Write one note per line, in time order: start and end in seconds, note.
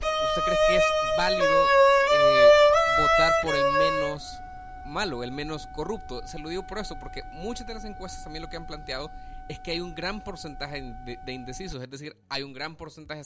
0.02 1.40 D#5
1.40 2.07 C#5
2.07 2.74 D5
2.74 3.43 E5
3.47 4.15 C#5
4.15 11.72 F#5